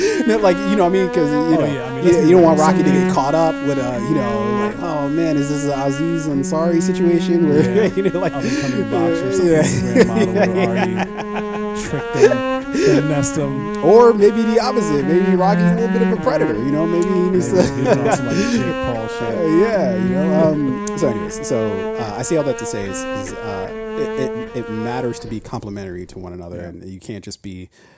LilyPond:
\new Staff \with { instrumentName = "cello" } { \time 4/4 \tempo 4 = 76 dis'8 cis'8 b4 ais4 fis4 | cis'4 gis4 cis'2 | fis2 cis'2 | fis2 gis4 ais8 c'8 |
cis'4 gis4 ais8 gis8 fis8 f8 | fis8 dis8 gis4 cis4 cis'8 c'8 | ais8 gis8 fis4 gis4 a4 | ais4 c'8 ais8 a4 ais4 | }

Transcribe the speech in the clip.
like you know what I mean because you Oh, know yeah, I mean, you, you don't want Rocky to get caught up with a you know like oh man is this an Aziz Ansari situation where yeah, you know like up and coming boxer, some yeah. Instagram model would have already tricked him, finessed him. or maybe the opposite maybe Rocky's a little bit of a predator you know maybe he needs Maybe to he's on some like Jake Paul shit. Uh, yeah, you know. Um, so, anyways, so uh, I say all that to say is, is uh, it, it it matters to be complementary to one another, and you can't just be.